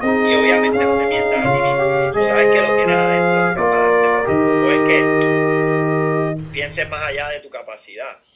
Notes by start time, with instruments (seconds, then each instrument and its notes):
0.00 tuba C4, trombone D#4, horn G#4, trumpet D#5
0.72 tuba C#4, trombone C#4, trumpet F5
1.10 trombone D#4
1.40 tuba C#3, trombone F4, horn C#5
1.79 trombone G4
2.13 tuba G#3, trombone G#4, horn C5, trumpet D#5
2.84 tuba F3, trumpet F5
3.55 tuba A#3, trombone F4, horn A#4, trumpet D5
4.24 tuba D#3, trombone G4, trumpet D#5